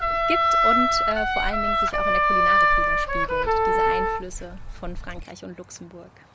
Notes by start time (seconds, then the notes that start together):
0.00 E5
1.14 F#5
1.52 E5
1.92 D5
3.07 C#5
3.28 B4
3.45 A4